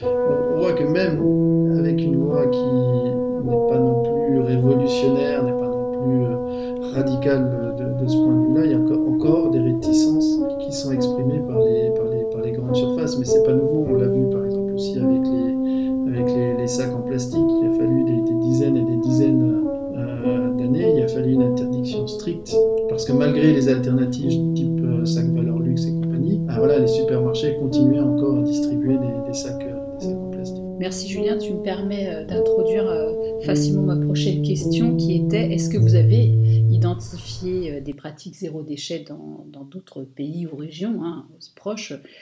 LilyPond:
\new Staff \with { instrumentName = "tuba" } { \time 4/4 \tempo 4 = 52 b4 e4 b4 ais4 | b2 cis'4 dis'4 | e'8 dis'8 cis'8 b8 a4 b8 a8 | g4 c'4 b4 e'4~ |
e'8 dis'8 cis'8 b8 a8 b8 gis8 a8 | b4 e2 a4 | d'4 cis'4 fis4 gis4 | a4 d4 e4 a,4 | }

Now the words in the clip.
on, voit que même avec une loi qui n'est pas non plus révolutionnaire, n'est pas non plus euh, radicale de, ce point de vue-là. Il y a encore des réticences qui sont exprimées par les, par les, par les grandes surfaces, mais c'est pas nouveau. On l'a vu par exemple aussi avec les, avec les, sacs en plastique. Il a fallu des, dizaines et des dizaines euh, d'années. Il a fallu une interdiction stricte parce que malgré les alternatives type euh, sac valeur luxe et compagnie, ben voilà, les supermarchés continuaient encore à distribuer des, sacs, euh, des sacs en plastique. Merci Julien, tu me permets d'introduire facilement ma prochaine question qui était est-ce que vous avez identifié des pratiques zéro déchet dans d'autres pays ou régions hein, proches